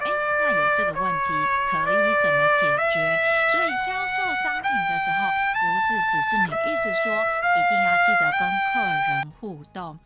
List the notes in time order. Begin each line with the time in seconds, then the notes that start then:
0.00 D5
0.94 C#5
1.85 D5
2.78 E5
3.68 F#5
4.63 G5
5.54 A5
6.51 E5
7.42 F5
8.32 G5